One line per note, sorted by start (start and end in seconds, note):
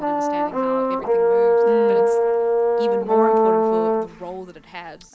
0.00 0.51 D4
0.52 1.03 C4
1.05 3.06 A#3
3.06 4.07 A3